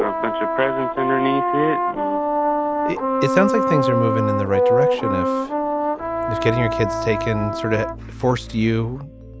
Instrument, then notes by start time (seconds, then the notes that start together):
trombone
0.00 E4
0.95 F4
1.95 D4
2.99 C4
4.47 B3
5.00 C4
5.48 D4
5.97 E4